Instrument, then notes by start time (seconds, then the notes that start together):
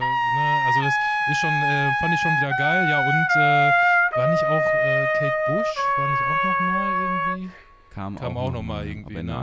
trumpet
0.00 A#5
0.81 G#5
2.49 F#5
3.28 F5
4.11 D#5
5.75 C#5